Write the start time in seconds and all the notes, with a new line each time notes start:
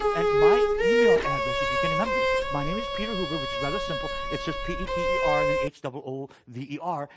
0.00 G#4
0.79 A#4
1.23 C#5
2.05 C5
2.43 C#5
4.87 C5